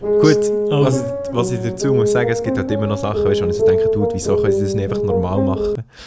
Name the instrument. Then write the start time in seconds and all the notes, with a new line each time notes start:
tuba
0.01 G#3
0.90 C#4
1.36 F#3
1.80 G#3
2.23 A#3
2.45 C4
2.67 C#4
3.12 G#3
3.58 A3
3.99 A#3
4.24 G#3
4.44 G3
4.88 G#3
5.08 A#3
5.34 C4
5.53 G#3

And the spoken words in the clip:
gut, Oh. was, ich, was ich dazu muss sagen, es gibt halt immer noch Sachen, weißt, wo ich so denke, dude, wieso können sie das nicht einfach normal machen?